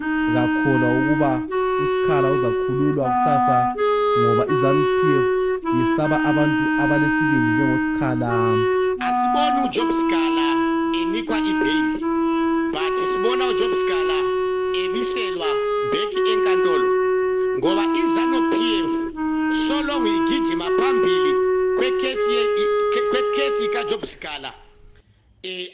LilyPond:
\new Staff \with { instrumentName = "clarinet" } { \time 4/4 \tempo 4 = 80 dis'2 fis'2 | b4 gis'4 fis'4. e'8 | dis'2. fis'4 | b4 e'2 dis'4 |
e'4 fis'2.~ | fis'8 gis'4 fis'2 e'8~ | e'4. dis'4 e'4 fis'8~ | fis'4. gis'2~ gis'8 | }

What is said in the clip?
kakholwa ukuba usikhala uzakhululwa kusasa ngoba izanu-p f yesaba abantu abalesibindi njengosikhala asiboni ujob skala enikwa ibheyili but sibona ujob skala ebiselwa back enkantolo ngoba izanu-p f solong igijima phambili kwekhesi kajob skala. Eh